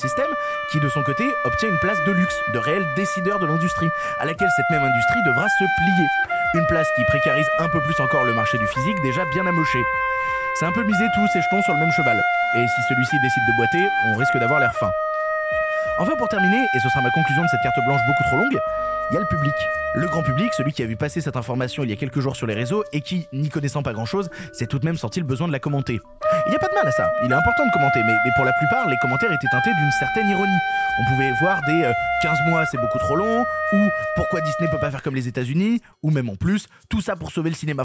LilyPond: \new Staff \with { instrumentName = "trumpet" } { \time 4/4 \tempo 4 = 55 d''1 | f''4 g''8. f''16 dis''4 d''4 | c''2 f''2 | g''4 f''8 dis''4. g''4 |
f''4 dis''2 d''4~ | d''1 | dis''4 f''2 g''4~ | g''4 f''4 dis''2 | }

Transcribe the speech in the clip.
système, qui de son côté obtient une place de luxe, de réel décideur de l'industrie, à laquelle cette même industrie devra se plier. Une place qui précarise un peu plus encore le marché du physique, déjà bien amoché. C'est un peu miser tous ses jetons sur le même cheval. Et si celui-ci décide de boiter, on risque d'avoir l'air fin. Enfin, pour terminer, et ce sera ma conclusion de cette carte blanche beaucoup trop longue, il y a le public. Le grand public, celui qui a vu passer cette information il y a quelques jours sur les réseaux et qui, n'y connaissant pas grand chose, s'est tout de même senti le besoin de la commenter. Il n'y a pas de mal à ça, il est important de commenter, mais, pour la plupart, les commentaires étaient teintés d'une certaine ironie. On pouvait voir des euh, 15 mois c'est beaucoup trop long, ou pourquoi Disney peut pas faire comme les États-Unis, ou même en plus, tout ça pour sauver le cinéma